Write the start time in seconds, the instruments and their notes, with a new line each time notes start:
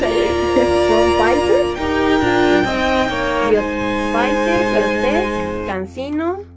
0.00 cello A#3, viola F4, violin D5 A#5
1.74 cello D#4, viola G4, violin A#4 G5
2.20 cello D4, viola F4
2.64 cello C4, violin D#5
2.70 viola D#4
3.08 cello A#3, violin C#5
3.53 cello G#3, violin C5 G#5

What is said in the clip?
Son Pfizer, Ajá. Bio- Pfizer, La- Biotech, Cancino,